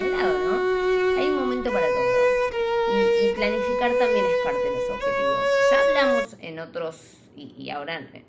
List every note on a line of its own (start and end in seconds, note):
0.00 1.66 F#4
1.67 2.51 B4
2.51 3.34 A#4
3.35 5.00 B4
5.00 6.25 C#5